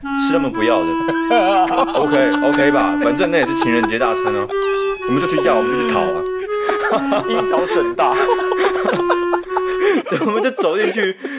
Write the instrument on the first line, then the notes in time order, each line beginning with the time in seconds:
clarinet
0.02 C#4
0.50 E4
1.99 D4
3.43 E4
3.97 F#4
4.47 G4
4.99 F#4
6.44 G#4
6.93 C#4
7.19 F#4
7.69 F4
7.95 F#4
8.92 F4
9.45 F#4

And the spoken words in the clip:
吃他们不要的。OK OK 吧，反正那也是情人节大餐啊，我们就去要，我们就去讨啊，因小省大。我们就走进去